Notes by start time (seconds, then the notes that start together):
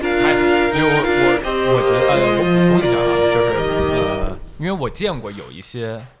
0.00 D4 F4 A#4 F5
0.70 D#4 G5
0.76 D#4
1.03 D4 F4 F5
1.43 C4 G4 C5 D#5
1.77 A#3
2.11 G#3 F4
2.43 F3
2.81 A#3 A#4 D5
3.54 D#3 G4 D#5